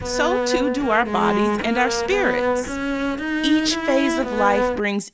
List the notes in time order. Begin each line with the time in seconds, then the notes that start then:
0.00 B3
0.81 A#3
1.06 G#3
1.62 A#3
2.10 B3
2.67 C#4
3.18 D#4
3.70 E4
4.23 B3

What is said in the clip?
so too do our bodies and our spirits. Each phase of life brings